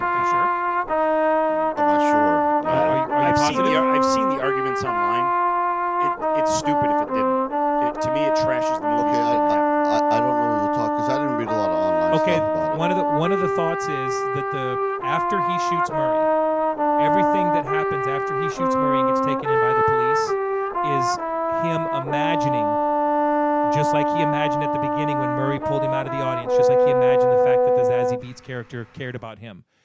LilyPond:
\new Staff \with { instrumentName = "trombone" } { \time 4/4 \tempo 4 = 68 f'4 dis'4 d'4 dis'8 d'8 | c'4 g'8 f'4. dis'8 d'8 | c'8 d'8 dis'4 d'2~ | d'4 dis'4. d'8 g'4~ |
g'4 f'4 dis'4 d'4 | g'4 c'4 a'4 g'8 f'8 | e'4 d'2.~ | d'4 dis'8 e'8 b2 | }